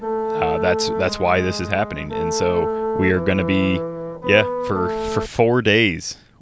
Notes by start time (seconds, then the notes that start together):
0.00 A3
1.05 G#3
2.08 A3
3.12 E3
4.21 B3
4.73 A3